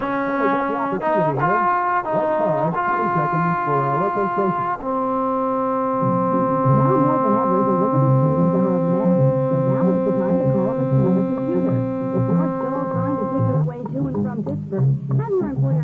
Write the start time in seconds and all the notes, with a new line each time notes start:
0.00 C#4
1.00 D#4
1.40 F4
2.04 D#4
2.75 F4
4.81 C4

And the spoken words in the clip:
Well, we've got the opportunity here. Let's pause 20 seconds for our local station. Now more than ever, the Liberty Tubes are a mess. So now is the time to call on the commuter computer. If you're still trying to figure your way to and from Pittsburgh, have your employer